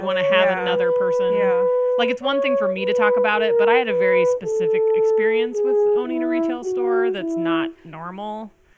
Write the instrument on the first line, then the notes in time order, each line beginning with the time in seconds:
horn
0.00 C#5
0.56 B4
2.20 C#5
2.76 B4
3.33 A#4
3.85 B4
4.42 A4
5.51 G#4
6.03 E4
6.62 F#4
7.18 E4